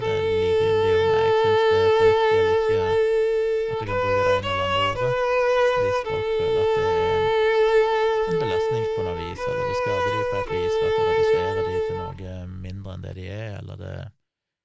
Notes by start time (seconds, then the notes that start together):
0.00 A4
3.87 B4
4.42 C#5
4.95 B4
6.04 A4
9.37 B4
10.47 A4